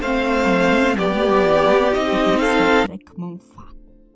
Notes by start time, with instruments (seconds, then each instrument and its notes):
0.00 cello A3, viola C4, violin C5 F5
0.96 cello B3, violin G4 D5, viola G4
1.92 cello C4, viola D#4, violin D#5
2.38 violin A4 F5